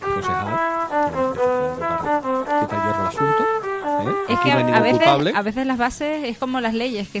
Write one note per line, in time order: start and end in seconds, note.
0.02 0.23 G4
0.23 0.45 F#4
0.47 0.90 E4
0.90 1.13 D4
1.13 1.35 C4
1.36 1.80 B3
1.80 2.02 E4
2.04 2.22 D4
2.22 2.45 C4
2.46 2.68 D4
2.69 3.15 E4
3.16 3.61 A4
3.62 3.83 G4
3.83 4.05 D4
4.05 4.27 G4
4.29 4.51 F4
4.51 5.18 D#4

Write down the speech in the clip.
el concejal, digamos que supongo que para quitar hierro al asunto. ¿eh? Es Aquí que a, a veces, a veces las bases es como las leyes, que